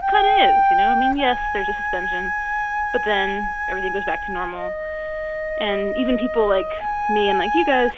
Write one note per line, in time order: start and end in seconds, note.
0.00 1.13 G5
1.17 4.54 G#5
4.54 6.79 D#5
6.79 7.92 G#5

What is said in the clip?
kind of is. You know, I mean, yes, there's a suspension, but then everything goes back to normal. And even people like me and like you guys